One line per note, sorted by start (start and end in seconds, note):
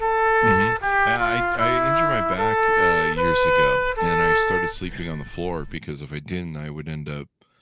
0.00 0.79 A4
0.81 1.19 G4
1.19 1.58 F4
1.58 2.36 E4
2.37 3.16 A4
3.16 3.95 B4
3.96 4.75 A4